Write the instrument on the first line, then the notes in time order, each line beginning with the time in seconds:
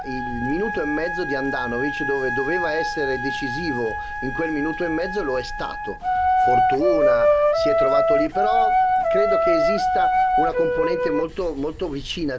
flute
0.00 G#5
6.01 F#5
6.79 D5
7.52 E5
8.32 F#5
9.03 E5
9.77 F#5
10.52 B4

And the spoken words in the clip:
il minuto e mezzo di Andanovic dove doveva essere decisivo in quel minuto e mezzo lo è stato. Fortuna, si è trovato lì, però credo che esista una componente molto, molto vicina